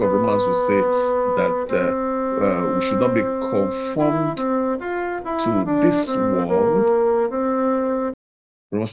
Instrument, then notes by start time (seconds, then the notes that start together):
bassoon
0.00 B3
1.68 C4
3.98 E4
4.36 C4
4.79 F4
5.24 E4
5.65 D4
6.05 C4
6.47 A#3
7.29 C4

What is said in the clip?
of Romans will say that uh, uh, we should not be conformed to this world, Romans